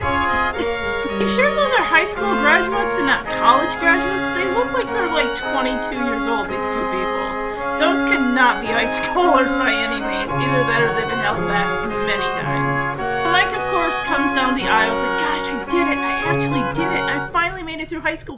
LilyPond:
<<
  \new Staff \with { instrumentName = "oboe" } { \time 4/4 \tempo 4 = 111 cis''8 dis''8 f''4 dis''2 | f''4 cis''4 dis''4 f''4~ | f''4 fis''2 f''4 | dis''2 f''4. fis''8 |
gis''4 f''4. fis''8 gis''4 | fis''4 f''4 dis''4 cis''4 | fis''4 gis''2 fis''4~ | fis''4 gis''2 fis''4 | }
  \new Staff \with { instrumentName = "oboe" } { \time 4/4 gis'4 cis''2. | c''4 ais'4 gis'2~ | gis'4 ais'4 gis'2~ | gis'1~ |
gis'2 cis''8 c''8 cis''4~ | cis''8 c''8 cis''4 c''4 gis'4 | cis''4 dis''4 cis''8 gis'8 ais'4~ | ais'4 cis''4. b'8 ais'4 | }
  \new Staff \with { instrumentName = "trombone" } { \time 4/4 f'4 ais'2 gis'4 | f'2 dis'4 cis'4~ | cis'2 dis'4 cis'4 | c'2 cis'2 |
dis'4 cis'8 c'8 cis'8 dis'8 f'4 | fis'4 gis'4. fis'8 f'4 | fis'2 f'4 cis'4~ | cis'4 f'8 fis'8 gis'8 f'8 cis'4 | }
  \new Staff \with { instrumentName = "double bass" } { \time 4/4 cis'8 c'8 ais8 gis8 g4 gis4 | a4 ais4 c'4 cis'4 | c'4 ais4 c'4 cis'4 | gis2 cis'2 |
c'4 cis'2 cis4 | dis4 f8 fis8 gis4 cis4 | ais4 b4 cis'4 fis4~ | fis4 cis'4 cis4 fis4 | }
>>